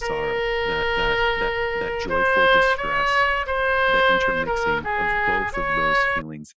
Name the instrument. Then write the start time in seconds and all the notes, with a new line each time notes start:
oboe
0.01 A#4
2.09 C5
2.77 C#5
3.46 C5
4.46 A#4
4.83 G#4
5.53 C#5